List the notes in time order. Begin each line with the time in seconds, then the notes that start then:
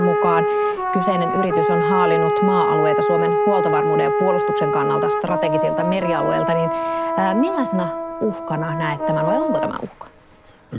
0.00 G#4
0.76 F#4
1.49 G#4
5.25 D#4
5.98 E4
8.98 D#4